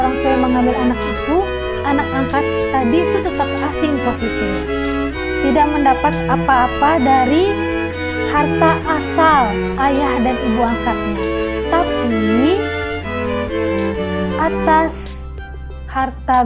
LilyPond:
<<
  \new Staff \with { instrumentName = "violin" } { \time 4/4 \tempo 4 = 129 cis''4. dis''8 e''4 dis''4 | e''4 cis''4 b'4 cis''4 | dis''8 e''8 fis''4 e''4 fis''4 | gis''2 e''4 fis''4 |
gis''4 fis''4 gis''4 fis''4~ | fis''4 dis''2 e''4 | cis''4 d''4 e''4 f''4 | e''8 d''8 c''4 d''8. c''16 b'4 | }
  \new Staff \with { instrumentName = "violin" } { \time 4/4 gis'4 a'4 b'8 cis''8 b'4~ | b'4 a'4 gis'4 fis'4~ | fis'4 gis'2 b'4~ | b'2 cis''4 b'4~ |
b'4. a'8 gis'4 fis'8 gis'8 | ais'4 b'2. | a'4. gis'8 a'2 | b'4 a'2 g'4 | }
  \new Staff \with { instrumentName = "viola" } { \time 4/4 e'4. fis'8 gis'4 fis'4 | e'2~ e'8 dis'8 cis'4 | b8 cis'8 dis'4 cis'4 fis'4 | e'2. dis'4 |
e'4 dis'4 e'4 cis'4 | fis'2. e'4~ | e'4 d'4 e'4 d'4 | b4 e'4 d'2 | }
  \new Staff \with { instrumentName = "cello" } { \time 4/4 cis'8 b8 a4 gis8 a8 b8 a8 | gis8 e8 a4 gis4 ais4 | b4 c'4 cis'4 dis'4 | e'4 e4 a2 |
gis8 a8 b4 e4 ais4 | fis4 b4 a4 gis4 | a4 b4 cis'4 d'4 | gis4 a8 g8 fis4 g4 | }
>>